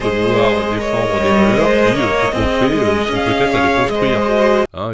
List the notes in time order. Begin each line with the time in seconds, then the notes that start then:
0.00 G#3 G#4 C5 D#5
0.75 A#4 C#5
1.19 G3
1.56 G#3 C5
1.94 A#3 C#5
2.32 C4 G#4 D#5
2.72 G#3
3.08 C#4
3.14 F5
3.51 C#5
3.89 G#3 C5 D#5
4.27 F#4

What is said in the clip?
de vouloir défendre des valeurs qui, euh, tout compte fait, euh, sont peut-être à déconstruire. Hein,